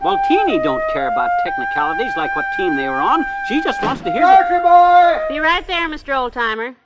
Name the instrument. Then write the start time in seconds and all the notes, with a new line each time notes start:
flute
0.00 G5
0.49 D#5
0.97 F5
1.45 G5
4.02 F5
5.00 D#5